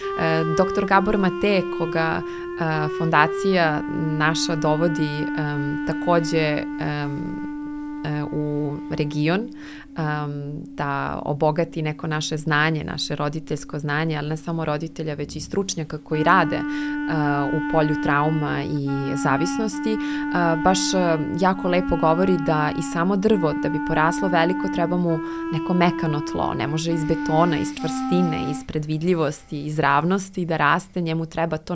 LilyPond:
\new Staff \with { instrumentName = "clarinet" } { \time 4/4 \tempo 4 = 67 g'4 f'2 fis'8 g'8 | d'1~ | d'2. cis'4~ | cis'1~ |
cis'2 d'2~ | d'4 cis'4 d'2 | cis'2 d'2 | e'2 d'4 c'4 | }